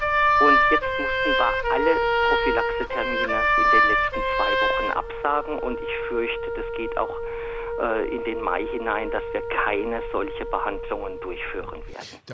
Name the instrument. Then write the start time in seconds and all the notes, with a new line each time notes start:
oboe
0.00 D5
0.81 C5
1.63 A#4
2.90 C5
3.28 D5
4.12 C5
4.94 A#4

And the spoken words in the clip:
und jetzt mussten wir alle Prophylaxetermine in den letzten zwei Wochen absagen und ich fürchte, das geht auch äh, in den Mai hinein, dass wir keine solche Behandlungen durchführen werden.